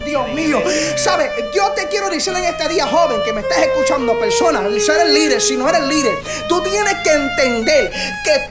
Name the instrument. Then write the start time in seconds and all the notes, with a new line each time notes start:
violin
0.00 D5
2.25 D#5
2.84 D5
3.41 C5
3.98 A#4
4.52 G#4
5.66 C#5
6.24 D#5
6.82 F5
7.61 F#5
7.91 G#5